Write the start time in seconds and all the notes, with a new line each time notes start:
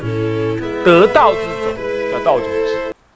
0.00 A2 C#4 E4 A4
0.59 G#3 B3 E5
0.89 B4
1.18 A3 C5
1.75 G#3 E4 B4
2.34 A3 A4 C5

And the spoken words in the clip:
得道之种叫道种字，